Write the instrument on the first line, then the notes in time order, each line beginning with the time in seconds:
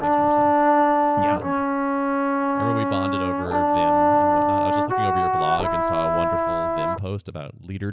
trombone
0.00 D4
1.40 C#4
3.51 D4
4.89 F#4
5.61 E4